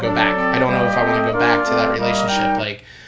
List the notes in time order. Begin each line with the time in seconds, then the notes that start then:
0.00 F#3 D4 A4 D5
0.34 C4
0.65 G3 A#3 G4 D#5
0.99 A3 C4
1.32 A#3 D4 F4 D5
1.63 A3 C4
1.96 G3 A#3 A#4 D#5
2.27 D#4 G5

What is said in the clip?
go back i don't know if i want to go back to that relationship like